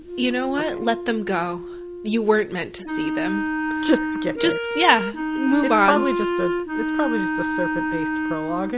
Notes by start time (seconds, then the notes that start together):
0.00 F4
2.85 D#4
4.35 A#4
5.13 D#4
5.91 F4
6.65 D#4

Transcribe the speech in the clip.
You know what? Let them go. You weren't meant to see them. Just skip it. Just it. yeah, move It's on. probably just a it's probably just a serpent based prologue Eh,